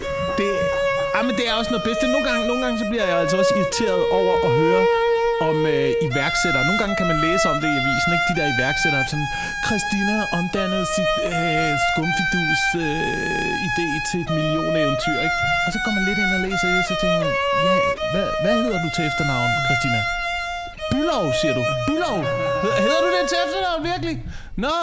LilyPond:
\new Staff \with { instrumentName = "violin" } { \time 4/4 \tempo 4 = 81 cis''2 dis''2 | cis''4 ais'2.~ | ais'16 f''4 e''4 f''4 g''8.~ | g''16 gis''2 dis''4 f''8.~ |
f''16 g''4 gis''2 dis''8.~ | dis''16 f''4 fis''4 f''8 dis''8 cis''8.~ | cis''16 dis''4 f''2~ f''8. | dis''2 cis''2 | }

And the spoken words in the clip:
Det, ah, men det er også noget bedste. Nogle gange, nogle gange så bliver jeg altså også irriteret over at høre om øh, iværksættere. Nogle gange kan man læse om det i avisen, ikke? De der iværksættere, sådan, Christina omdannede sit øh, skumfidus øh, idé til et millioneventyr, ikke? Og så går man lidt ind og læser det, så tænker man, ja, hvad, hvad hedder du til efternavn, Christina? Bylov, siger du. Bylov. Hedder, du det til efternavn, virkelig? Nå,